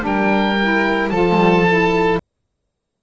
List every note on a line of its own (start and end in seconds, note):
0.00 1.10 G3
0.00 0.55 D4
0.00 1.11 A#4
0.00 1.09 G5
0.60 1.11 E4
1.09 2.19 F3
1.09 1.65 F4
1.09 2.19 A4
1.09 2.18 A5
1.67 2.19 E4